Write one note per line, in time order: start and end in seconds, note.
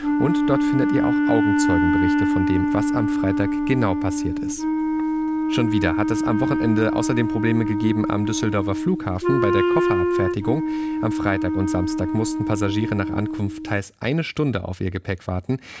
0.00 4.55 D4
4.55 9.16 D#4
9.22 10.36 F4
10.36 13.78 D#4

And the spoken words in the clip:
und dort findet ihr auch Augenzeugenberichte von dem, was am Freitag genau passiert ist. Schon wieder hat es am Wochenende außerdem Probleme gegeben am Düsseldorfer Flughafen bei der Kofferabfertigung. Am Freitag und Samstag mussten Passagiere nach Ankunft teils eine Stunde auf ihr Gepäck warten.